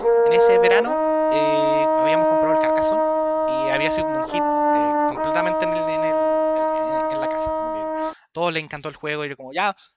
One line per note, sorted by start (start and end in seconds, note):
0.00 0.85 A#3
0.85 4.28 D#4
4.28 5.14 D4
5.16 8.13 D#4